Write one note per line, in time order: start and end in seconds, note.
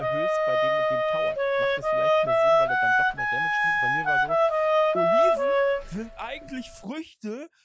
0.00 1.34 D#5
1.35 1.80 C#5
1.81 2.26 D#5
2.26 2.67 E5
2.67 3.12 F#5
3.16 4.04 G#5
4.04 4.27 F#5
4.27 4.50 E5
4.50 4.94 D#5
4.94 5.36 E5
5.36 5.81 C#5